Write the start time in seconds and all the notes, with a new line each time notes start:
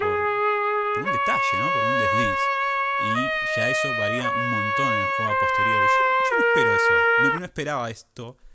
0.00 G#4
1.04 C#5
3.14 D#5
4.22 C#5
5.28 C5
6.30 A#4